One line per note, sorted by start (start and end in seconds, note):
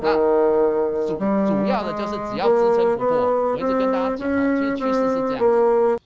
0.00 1.18 D#3
1.18 1.78 G3
1.79 2.39 G#3
2.42 2.98 A#3
2.98 3.58 B3
3.59 4.18 C4
4.18 4.78 C#4
4.79 5.38 C4
5.38 5.98 A#3